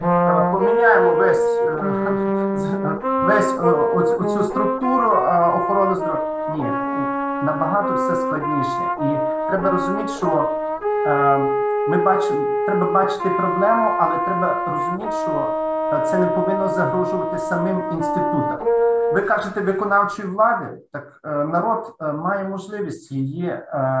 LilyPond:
\new Staff \with { instrumentName = "trombone" } { \time 4/4 \tempo 4 = 100 f4 ais2 g4~ | g4 c'4 ais4 gis8 c'8 | f'8 fis'8 f'4 dis'4 cis'4~ | cis'4 c'4 f'4 dis'4 |
cis'4 dis'4 gis'2~ | gis'2 f'2~ | f'4 dis'2.~ | dis'2 d'4 ais4 | }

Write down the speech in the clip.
е, поміняємо весь е, весь оцю структуру охорони здоров'я. Ні, набагато все складніше, і треба розуміти, що ми бачимо, треба бачити проблему, але треба розуміти, що е, це не повинно загрожувати самим інститутам. Ви кажете виконавчої влади, так е, народ е, має можливість її